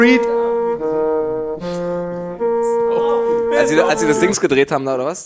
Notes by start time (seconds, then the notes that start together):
0.00 A#3
0.78 D#3
1.60 F3
2.38 A#3
3.92 A3